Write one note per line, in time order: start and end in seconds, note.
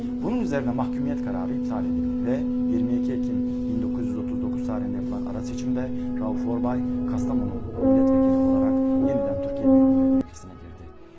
0.00 7.80 B3
7.81 9.01 C4
9.01 9.61 C#4
9.61 10.21 C4